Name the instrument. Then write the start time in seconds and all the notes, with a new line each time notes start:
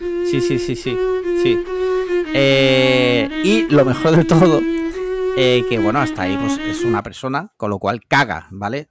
viola
0.00 F4
0.84 F#4
1.23 F4
1.66 F#4
2.06 F4
2.24 D#4
2.48 C#4
3.30 D#4
3.48 E4
3.70 F#4
3.93 D#4
4.12 E4
4.93 F#4
5.75 E4
5.94 D#4
6.18 C#4
6.57 D#4
6.78 F4